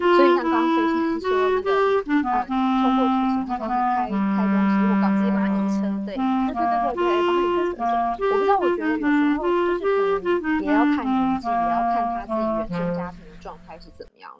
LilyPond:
\new Staff \with { instrumentName = "clarinet" } { \time 4/4 \tempo 4 = 147 f'4 e'2 fis'4 | g'4 d'8 b8 c'2~ | c'8 b16 a16 b4 g2~ | g2. c'4 |
ais4 f'2 ais4 | g'4 f'8 dis'8 d'4 f'4 | g'4 f'8 dis'8 d'4 c'4 | ais2 a4 f4 | }